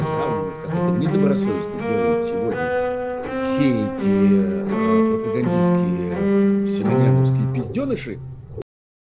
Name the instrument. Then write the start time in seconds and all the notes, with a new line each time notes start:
double bass
0.00 D#3
0.71 F3
1.09 G3
1.45 G#3
1.80 A#3
2.52 B3
3.26 C4
3.98 G3
4.72 A3
5.44 F3
6.14 G3
6.88 C3